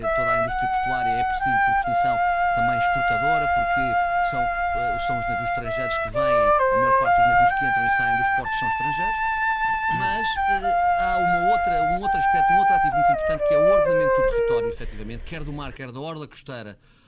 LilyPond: \new Staff \with { instrumentName = "flute" } { \time 4/4 \tempo 4 = 130 e''4 fis''2 g''4 | f''1~ | f''1~ | f''16 e''4 d''4 c''4 f''8.~ |
f''16 g''2 a''4.~ a''16~ | a''2~ a''8 g''8 f''4~ | f''2 g''2 | f''8 dis''8 d''4 c''4 ais'4 | }